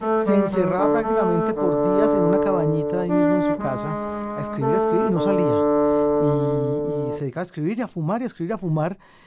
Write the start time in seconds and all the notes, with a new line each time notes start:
0.00 A3
0.25 G3
0.51 F#3
0.76 D3
1.02 A3
1.55 D3
3.07 D4
3.58 G#3
4.60 A3
5.13 D3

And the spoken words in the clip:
se encerraba prácticamente por días en una cabañita ahí mismo en su casa a escribir, a escribir y no salía. Y, y se dedicaba a escribir y a fumar y a escribir y a fumar.